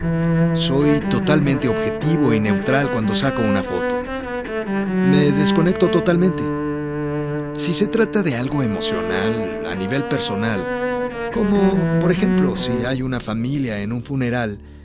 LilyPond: \new Staff \with { instrumentName = "cello" } { \time 4/4 \tempo 4 = 148 e2 a8 g8 fis8 e16 d16 | a4 d4 g8 a8 b8 g8 | c'4 b4 c'8 b8 a8 g8 | fis4 g4 a4 d4~ |
d1~ | d4 a2. | ais2 b4. ais8 | gis8 fis8 e4 fis4 b,4 | }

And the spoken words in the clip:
Soy totalmente objetivo y neutral cuando saco una foto. Me desconecto totalmente. Si se trata de algo emocional, a nivel personal, como por ejemplo si hay una familia en un funeral